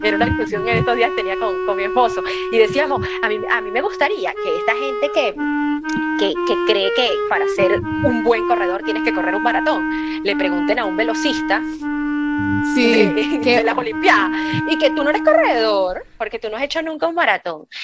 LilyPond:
\new Staff \with { instrumentName = "clarinet" } { \time 4/4 \tempo 4 = 121 dis'4 fis'2.~ | fis'1~ | fis'8. gis'2 d'4 dis'16~ | dis'8. f'4 ais'8 gis'8 g'8 f'8 dis'16~ |
dis'8. f'4 dis'2~ dis'16~ | dis'8. d'4 dis'2 d'16~ | d'1 | dis'1 | }